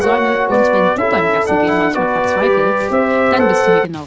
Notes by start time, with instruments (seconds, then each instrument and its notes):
0.00 tuba A#3, trombone F#4, horn C#5, trumpet F#5
0.48 tuba B3, horn B4, trumpet D5
0.95 tuba C#4, trombone E4, horn A4, trumpet E5
1.46 trombone D4, tuba D4, trumpet F#5
1.67 trombone E4
1.94 tuba B3, trombone F#4, horn B4, trumpet D5
2.39 tuba G3, trombone G4
2.90 tuba C4, horn C5, trumpet E5
3.37 tuba B3, trombone A4, trumpet F#5
3.62 tuba A3